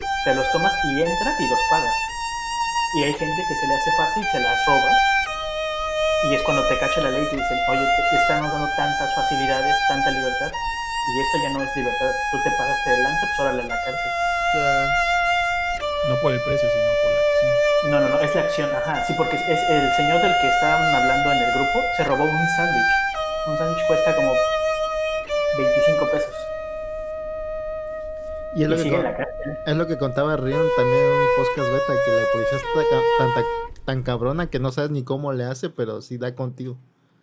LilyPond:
\new Staff \with { instrumentName = "violin" } { \time 4/4 \tempo 4 = 57 g''4 a''4 ais''4 a''4 | g''4 dis''2 f''4 | g''2 ais''4 gis''4~ | gis''4 f''2 d''4~ |
d''2 f''2~ | f''4 g''4 dis''2 | d''4 dis''2.~ | dis''4 b'4 cis''4 ais'4 | }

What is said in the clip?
Te los tomas y entras y los pagas. Y hay gente que se le hace fácil, se las roba. Y es cuando te cacha la ley y te dicen, oye, te, estamos dando tantas facilidades, tanta libertad. Y esto ya no es libertad. Tú te pasaste de lanza, pues órale a la cárcel. O sea, No por el precio, sino por la acción. No, no, no, es la acción, ajá, sí, porque es, es el señor del que estaban hablando en el grupo, se robó un sándwich. Un sándwich cuesta como 25 pesos. Y es Y, lo, que con- es lo que contaba Rion también en un podcast beta, que la policía está tan, tan, tan cabrona que no sabes ni cómo le hace, pero sí da contigo.